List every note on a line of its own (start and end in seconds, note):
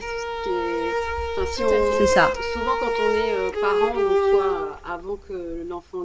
0.00 1.56 A#4
1.56 2.34 C5
2.34 3.53 A#4
3.54 3.93 G#4
3.94 4.73 G4